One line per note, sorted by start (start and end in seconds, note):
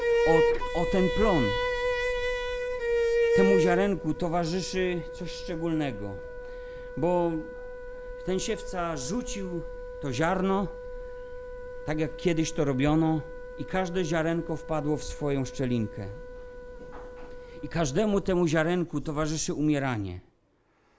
0.00 0.56 A#4
0.60 2.79 B4
2.79 3.88 A#4
3.88 18.32 B4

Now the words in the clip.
o, o ten plon. Temu ziarenku towarzyszy coś szczególnego, bo ten siewca rzucił to ziarno, tak jak kiedyś to robiono, i każde ziarenko wpadło w swoją szczelinkę. I każdemu temu ziarenku towarzyszy umieranie.